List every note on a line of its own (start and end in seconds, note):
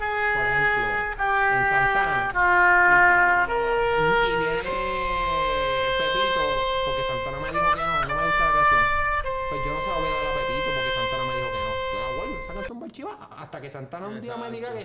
0.00 1.15 G#4
1.18 2.33 G4
2.33 3.47 F4
3.47 4.63 A#4
4.64 7.53 C5
7.53 7.76 D5
7.76 8.05 E5
8.08 9.24 D5
9.24 12.69 C5